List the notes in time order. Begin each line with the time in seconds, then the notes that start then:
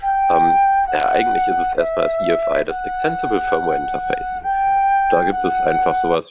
0.00 G5
0.86 F#5
1.76 E5
2.67 F#5
4.42 G5
5.31 F#5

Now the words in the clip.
Ähm, ja, eigentlich ist es erstmal das EFI, das Extensible Firmware Interface. Da gibt es einfach sowas